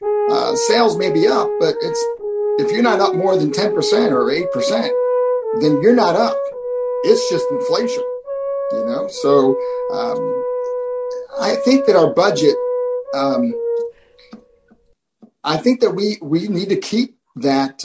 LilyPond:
\new Staff \with { instrumentName = "horn" } { \time 4/4 \tempo 4 = 138 gis'4 ais'4 gis'2 | ais'4 gis'4. fis'4. | gis'2 cis''4 b'4~ | b'8 a'8 b'8 gis'8 cis''4 b'4~ |
b'2. cis''4~ | cis''4 b'2.~ | b'2 cis''2 | b'2 cis''4 ais'4 | }